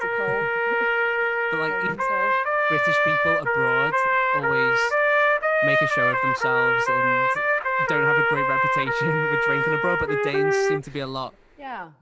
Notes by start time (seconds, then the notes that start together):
0.00 A#4
1.98 C5
2.45 D5
3.45 A#4
3.91 C5
4.42 A#4
4.90 D5
5.41 D#5
5.89 D5
6.13 C5
6.40 A#4
6.86 C5
7.35 D5
7.64 C5
7.87 A#4
8.35 C5
8.86 A#4
10.07 G#4
10.33 G4